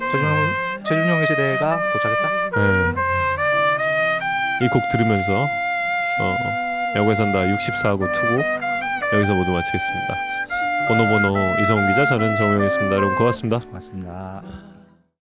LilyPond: \new Staff \with { instrumentName = "trumpet" } { \time 4/4 \tempo 4 = 143 c''2 dis''2 | d''2 ais'4 c''4 | d''4 dis''4 g''4 f''4~ | f''1~ |
f''2. d''4 | dis''8 f''8 g''8 d''8 g''2~ | g''4 f''2 e''4 | f''4 e''4 d''4 c''4 | }